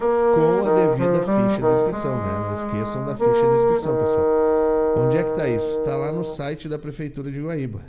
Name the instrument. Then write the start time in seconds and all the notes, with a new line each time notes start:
bassoon
0.00 A#3
0.64 D#3
0.98 F3
1.26 G3
1.60 D#3
1.91 G#3
3.19 A#3
3.81 D#3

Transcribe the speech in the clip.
com a devida ficha de inscrição, né? Não esqueçam da ficha de inscrição, pessoal. Onde é que está isso? Está lá no site da prefeitura de Guaíba.